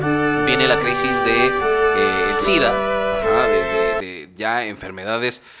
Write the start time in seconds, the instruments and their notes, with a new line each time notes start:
0.00 tuba D4, cello A4, viola D5, clarinet F#5
0.42 tuba C#4
0.80 tuba B3, cello G4, clarinet G5
1.60 tuba A3, cello A4, clarinet F#5
2.40 tuba G3, cello B4, clarinet E5
3.20 tuba A3, cello A4, viola C5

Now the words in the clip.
viene la crisis de eh, el SIDA, ajá, de, de- de ya enfermedades